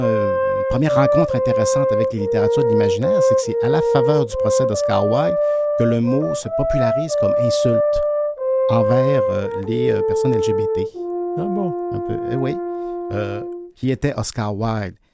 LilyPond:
\new Staff \with { instrumentName = "horn" } { \time 4/4 \tempo 4 = 140 c''2 d''4 c''4~ | c''4 ais'2 c''4 | ais'2 c''4 d''4~ | d''2 c''8 d''8 e''4~ |
e''8 d''2. c''8~ | c''2 ais'8 a'4.~ | a'4. f'2~ f'8~ | f'1 | }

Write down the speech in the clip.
euh, une première rencontre intéressante avec les littératures de l'imaginaire, c'est que c'est à la faveur du procès d'Oscar Wilde que le mot se popularise comme insulte envers euh, les euh, personnes LGBT. Ah bon? Un peu, eh oui. Euh, qui était Oscar Wilde?